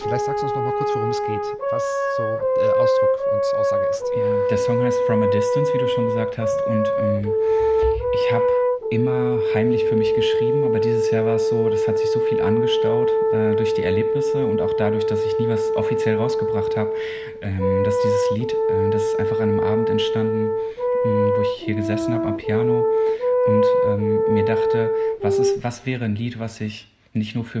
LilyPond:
\new Staff \with { instrumentName = "horn" } { \time 4/4 \tempo 4 = 75 gis'2 cis''4 c''4 | cis''4 b'2. | cis''4 a'4 b'4 a'4~ | a'1~ |
a'1~ | a'2 b'4 a'4~ | a'2 b'4 e'4 | a'4 b'4 a'4. g'8 | }